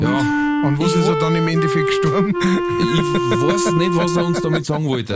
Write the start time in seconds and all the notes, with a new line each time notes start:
0.00 D4
0.79 A4
1.52 G4
2.30 F4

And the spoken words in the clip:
Ja. Und was Ich ist er dann im Endeffekt gestorben? Ich weiß nicht, was er uns damit sagen wollte.